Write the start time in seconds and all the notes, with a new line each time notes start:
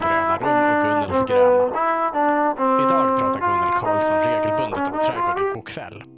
0.00 E4
0.44 D4
1.09 C4
1.28 B3
1.74 E4
2.13 D4
2.57 C4
3.40 F4
3.85 D#4
4.75 C#4
4.93 D#4
5.14 F4
5.36 G4